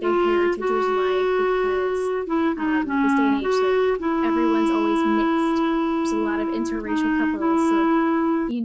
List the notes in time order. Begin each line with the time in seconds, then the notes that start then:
0.00 F4
0.58 F#4
2.26 E4
2.55 D#4
2.85 C#4
3.41 F#4
3.99 E4
6.84 D#4
7.37 E4